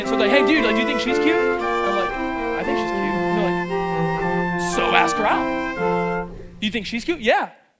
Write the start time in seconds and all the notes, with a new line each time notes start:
0.00 C4 G4 E5
0.28 D4
0.53 A3 E4 C5
0.81 B4
1.03 D4 F4 A4 F5
1.35 C4
1.57 A#3 D5 G5
2.09 C4 E4 C5
2.36 A#3
2.62 A3 F4 A5
2.90 G3
3.14 F3
3.66 G4 A#5
3.92 E3
4.20 F3 A5
4.47 F4
4.71 A#3 D5 G5
4.97 E4
5.13 D4
5.24 C4 E4 C5
5.75 F3 A4 F5